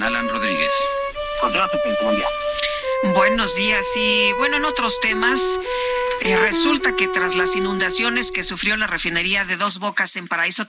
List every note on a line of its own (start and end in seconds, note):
0.00 1.13 C#5
1.14 2.82 D5
2.82 3.38 C5
3.39 5.08 B4
5.08 5.64 F#4
5.64 6.21 B4
6.23 6.50 A4
6.50 6.79 E4
6.79 8.49 F#4